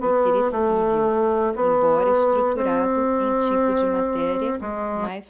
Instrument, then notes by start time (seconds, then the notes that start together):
bassoon
0.00 B3
0.51 A3
1.55 B3
2.56 C4
4.60 G#3